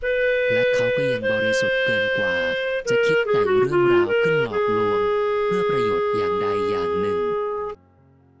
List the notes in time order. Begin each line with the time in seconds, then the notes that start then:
0.02 B4
1.21 C5
2.85 A#4
3.25 G#4
3.45 F#4
3.69 F4
4.06 A#4
4.50 G#4